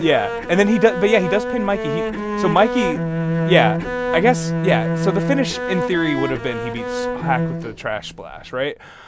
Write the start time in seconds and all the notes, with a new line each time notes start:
0.00 A#3
0.43 B3
1.71 A3
2.15 G#3
2.57 B3
2.95 E3
3.83 B3
4.23 E3
5.53 B3
5.91 E4
6.37 A#3
6.76 B3
7.21 E3